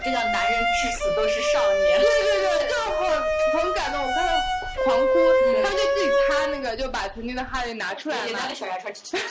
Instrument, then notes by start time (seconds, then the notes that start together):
violin
0.00 F5
1.00 D5
2.87 D#5
3.81 F#5
4.76 C5
5.71 C#5